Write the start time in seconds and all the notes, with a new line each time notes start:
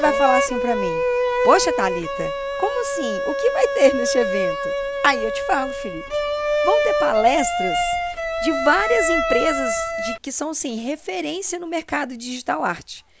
0.00 C#5
0.48 B4
2.03 C#5
6.10 D5
7.14 F5
8.15 E5